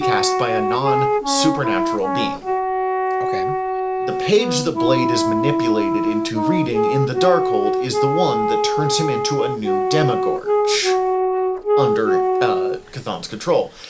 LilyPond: \new Staff \with { instrumentName = "saxophone" } { \time 4/4 \tempo 4 = 150 fis'2 gis'4 cis'4 | e'4 cis'4 fis'2~ | fis'2~ fis'8. b4 e'16~ | e'2.~ e'8. dis'16~ |
dis'8. gis'4 fis'2 gis'16~ | gis'1 | fis'2 gis'4 fis'4~ | fis'4 gis'4 fis'2 | }